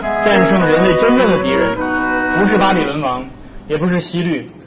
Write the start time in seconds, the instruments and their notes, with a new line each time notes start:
0.00 bassoon G#3, clarinet B3, oboe G#4, flute E5
0.29 bassoon A#3, clarinet C#4
0.56 bassoon B3, clarinet D#4, oboe F#4, flute D#5
0.72 clarinet E4
0.86 clarinet F#4, oboe B4
1.17 bassoon F#3, flute C#5
1.46 clarinet E4, oboe A#4
1.72 bassoon B2, clarinet D#4, flute B4
1.79 oboe F#4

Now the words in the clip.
战胜人类真正的敌人，不是巴比伦王，也不是希律，